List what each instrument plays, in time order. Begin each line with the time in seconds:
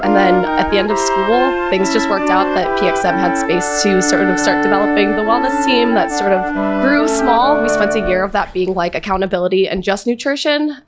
0.00 bassoon D4, clarinet F4, oboe A#4, flute F5
0.42 bassoon D#4, clarinet D#4, flute G5
0.67 clarinet F4, flute G#5
0.87 bassoon E4, clarinet G4, oboe C5, flute A#5
1.30 bassoon F4, clarinet F4, flute A5
1.74 bassoon C#4, clarinet E4, oboe E5
2.16 bassoon D4, clarinet F#4, oboe D5
2.37 oboe C5
2.60 bassoon E4, clarinet G4, oboe B4, flute G5
3.04 bassoon C#4, clarinet E4, oboe A4
3.48 bassoon D4, clarinet D4, flute F#5
4.34 bassoon D3
4.77 bassoon D4
5.21 bassoon C#4, clarinet E4, flute A5
5.46 clarinet D4
5.65 clarinet E4
5.89 flute G5
6.08 bassoon D4, clarinet D4, flute F#5
6.53 bassoon G3, oboe B4, flute E5
6.95 bassoon A3, clarinet C#4, oboe A4
7.17 oboe G4
7.37 bassoon D3, clarinet A3, oboe F#4, flute D5